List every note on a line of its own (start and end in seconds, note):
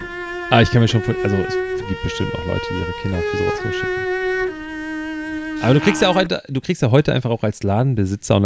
0.00 0.89 F4
0.91 1.80 F#4
1.80 3.14 A#4
3.14 3.58 G#4
3.58 4.47 F#4
4.47 6.26 D#4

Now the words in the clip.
aber ich kann mir schon vor, also es gibt bestimmt noch Leute, die ihre Kinder für sowas losschicken. Aber du kriegst ja auch, heute- du kriegst ja heute einfach auch als Ladenbesitzer und